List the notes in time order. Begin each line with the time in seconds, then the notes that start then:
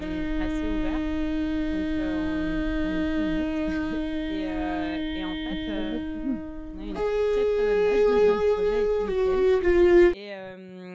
0.00 D#4
6.94 G#4
9.07 F#4
9.61 F4